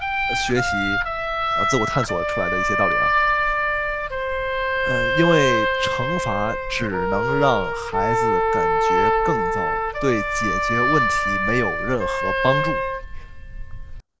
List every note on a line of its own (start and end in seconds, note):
0.00 0.51 G5
0.55 1.04 F5
1.04 2.06 E5
2.08 4.10 D5
4.10 6.89 C5
6.92 7.92 A#4
7.92 9.93 A4
9.93 11.97 D5
11.99 13.00 C5